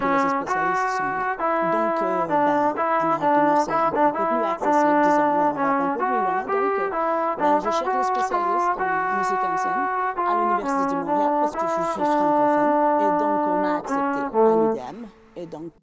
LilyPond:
\new Staff \with { instrumentName = "trombone" } { \time 4/4 \tempo 4 = 130 cis'4 fis'2 e'4~ | e'4 d'4 e'4 d'4 | e'8 d'8 e'4 d'2 | cis'4 fis'4 g'4 e'4 |
d'8 e'8 fis'4 f'4 fis'4~ | fis'2 f'4 cis'4 | d'4 e'4 d'2~ | d'2 cis'4 a4 | }